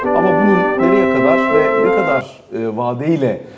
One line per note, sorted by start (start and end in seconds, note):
0.00 0.75 B3
0.00 0.76 D4
0.00 1.46 G4
0.00 0.78 D5
0.75 1.48 C4
0.75 2.21 C4
0.75 1.85 E5
1.49 2.21 A3
1.49 2.21 A4
1.85 2.21 F5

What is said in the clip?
Ama bunun nereye kadar ve ne kadar e, vadeyle